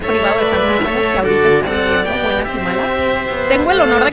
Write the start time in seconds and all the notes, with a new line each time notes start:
0.01 A3 A4 C#5 E5
0.38 B4 D5
0.62 G#3
0.81 A3 A4 C#5
1.23 D3 F#4 A4 D5
1.63 C4 A4 D5 F#5
2.04 B3 G4 G5
2.44 C4 C5 E5
3.29 B3
3.68 A3 A4 F5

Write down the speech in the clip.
privado de tantas cosas que ahorita está viviendo, buenas y malas. Tengo el honor de